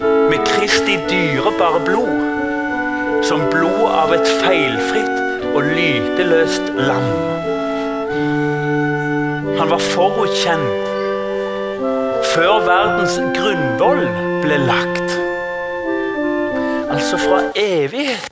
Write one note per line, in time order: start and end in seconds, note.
0.00 0.34 A3
0.00 0.32 C#4
0.00 0.67 E4
0.00 0.65 A4
0.33 0.67 G#3
0.33 0.66 B3
0.65 1.03 A3
0.65 0.99 C#4
0.65 2.68 A4
0.65 2.00 E5
1.01 1.34 B3
1.01 1.33 D4
1.33 1.68 C#4
1.33 1.67 E4
1.68 2.00 A3
1.68 2.02 C#4
2.00 2.34 D4
2.00 4.02 D4
2.00 3.38 F#5
2.37 2.71 C#4
2.68 3.05 B3
2.68 4.03 B4
3.07 3.40 A3
3.38 4.05 G3
3.38 4.72 E5
4.02 4.72 A3
4.02 5.37 C#4
4.02 4.38 A4
4.38 4.72 G4
4.72 5.41 A#3
4.72 6.73 F#4
4.72 5.39 F#5
5.39 6.41 B3
5.39 7.41 D4
5.39 6.74 D5
6.41 6.72 F#3
6.72 7.06 G3
6.72 7.41 B4
6.72 8.06 E5
7.08 7.42 E3
7.41 8.10 A3
7.41 8.07 C#4
7.41 9.42 A4
8.06 9.42 D3
8.06 10.09 D4
8.06 9.41 F#5
9.42 11.78 G3
9.42 11.78 B4
9.42 11.80 D5
10.14 12.47 G4
11.78 12.12 C4
11.78 16.14 C5
11.78 12.49 E5
12.12 12.45 A#3
12.45 12.79 A3
12.45 13.46 F4
12.45 13.13 F5
12.83 13.16 F3
13.13 13.83 C4
13.13 13.80 G5
13.46 13.80 E4
13.81 15.16 F3
13.81 15.84 F4
13.81 16.84 A5
15.16 15.82 F4
15.82 16.14 E4
15.82 16.17 G4
16.14 16.47 D4
16.14 16.51 F4
16.14 17.16 D5
16.50 16.84 C4
16.50 16.84 E4
16.84 17.20 B3
16.84 17.51 D4
16.84 17.52 G5
17.17 17.52 A3
17.17 17.51 C5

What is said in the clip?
med Kristi dyrebare blod, som blod av et feilfritt og lyteløst lam. Han var forutkjent før verdens grunnvoll ble lagt. Altså fra evighet